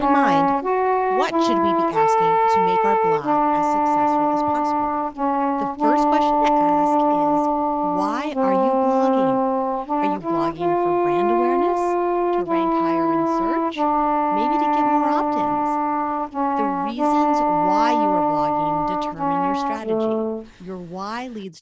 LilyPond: \new Staff \with { instrumentName = "saxophone" } { \time 4/4 \tempo 4 = 94 cis'4 fis'4 e'4 a'4~ | a'4 d'2. | cis'4 d'2.~ | d'4 c'2~ c'8 d'8 |
e'8 f'2. e'8~ | e'4. d'2~ d'8~ | d'4. cis'4 d'4.~ | d'2 cis'4 a4 | }